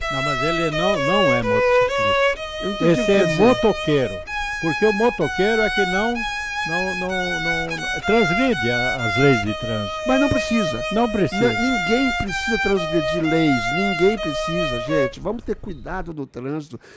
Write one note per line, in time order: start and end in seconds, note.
0.01 0.71 E5
0.71 0.94 D#5
0.94 1.42 C#5
1.42 1.88 B4
1.88 2.35 C#5
2.36 4.25 D#5
4.26 5.20 G#5
5.20 6.14 F#5
6.14 7.08 G#5
7.08 7.67 F#5
7.70 7.78 G#5
7.78 8.01 F#5
8.02 8.49 F5
8.52 8.98 F#5
8.98 9.45 F5
9.46 11.31 D#5
11.31 12.25 F5
12.27 12.75 G5
12.75 13.22 D#5
13.23 14.16 F5
14.16 14.87 D#5
14.88 15.12 C#5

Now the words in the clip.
Não, mas ele não, não é motociclista. Esse é motoqueiro. Porque o motoqueiro é que não não, não, não, transgride a, as leis de trânsito. Mas não precisa. Não precisa. N ninguém precisa transgredir leis, ninguém precisa, gente. Vamos ter cuidado no trânsito.